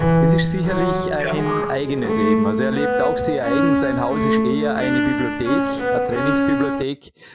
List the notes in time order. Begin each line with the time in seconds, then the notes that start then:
0.00 E3
0.69 F#3
1.35 G#3
2.08 A3
2.75 B3
3.42 C#4
4.10 A3
4.79 D4
5.44 C#4
5.79 B3
6.14 C#4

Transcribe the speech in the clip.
Es ist sicherlich ein ja. eigenes Leben. Also er lebt auch sehr eigen. Sein Haus ist eher eine Bibliothek, eine Trainingsbibliothek,